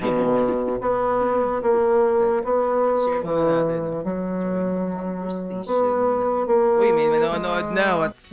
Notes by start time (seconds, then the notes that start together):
0.00 B2
0.80 B3
1.62 A#3
2.43 B3
3.23 E3
4.04 F#3
5.65 B3
6.46 A#3
7.30 G#3